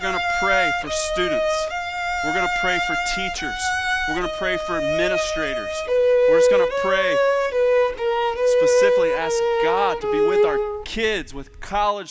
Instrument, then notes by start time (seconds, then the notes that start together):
violin
0.00 F5
0.86 D#5
1.69 F5
3.37 F#5
4.21 D#5
5.87 B4
6.70 C#5
7.52 B4
7.97 A#4
8.36 B4
9.19 A#4
10.00 G#4